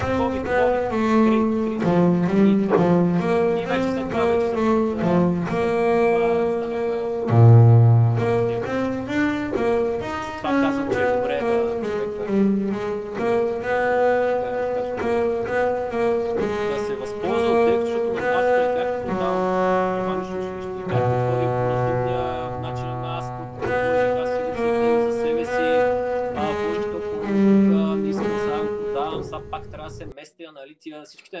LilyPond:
\new Staff \with { instrumentName = "double bass" } { \time 4/4 \tempo 4 = 66 c'8 b8 a4 f8 g8 f8 ais8 | c'8 ais8 a8 f8 ais2 | ais,4 ais8 c'8 d'8 ais8 dis'8 cis'8 | b8 ais8 gis8 g8 gis8 ais8 b4~ |
b8 ais8 b8 ais8 gis4 ais4 | b4 fis2 b,4~ | b,2 b4 ais4 | b4 gis4 g4 gis4 | }